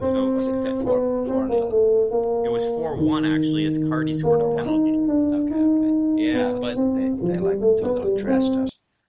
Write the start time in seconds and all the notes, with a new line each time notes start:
0.00 C4
0.85 B3
1.28 C4
1.49 A#3
1.70 A3
2.10 A#3
2.96 D#3
4.23 A#3
4.65 D#4
5.08 D4
5.50 D#4
6.33 B3
6.75 C4
7.21 F3
7.40 G3
7.60 A3
7.83 B3
8.03 G3
8.26 C4